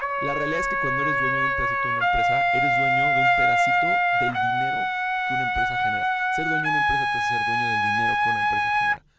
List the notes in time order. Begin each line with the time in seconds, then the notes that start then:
0.00 C#5
2.00 F5
4.34 F#5
6.63 G#5